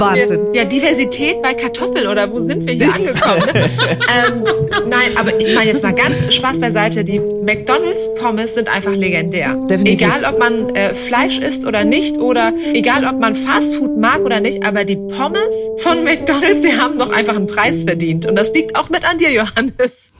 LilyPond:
\new Staff \with { instrumentName = "tuba" } { \time 4/4 \tempo 4 = 102 gis4 cis'8 b8 ais4 b4 | e4 fis4 b,4 b8 a8 | gis4 a4 b4 e4 | gis4 a2 g4 |
c'4 b8 a8 b4 c'4 | d'4 e'8 d'8 c'4 d'4 | g2 a4 b8 cis'8 | d'4 gis4 e4 a4 | }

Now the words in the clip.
Wahnsinn. wir ja Diversität bei Kartoffeln oder wo sind wir hier angekommen? Ne? ähm, nein, aber ich meine jetzt mal ganz Spaß beiseite. Die McDonalds Pommes sind einfach legendär. Definitiv. Egal, ob man äh, Fleisch isst oder nicht oder egal, ob man Fastfood mag oder nicht, aber die Pommes von McDonalds, die haben doch einfach einen Preis verdient. Und das liegt auch mit an dir, Johannes.